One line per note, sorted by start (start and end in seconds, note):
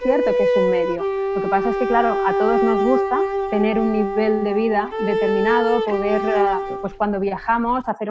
0.00 0.97 B4
0.97 4.90 G4
4.90 5.88 A4
5.90 6.89 G4